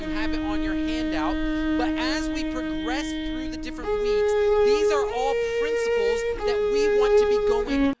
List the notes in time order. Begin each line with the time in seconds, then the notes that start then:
0.00 D#4
3.83 G#4
5.09 A#4
6.39 G#4
7.67 C#4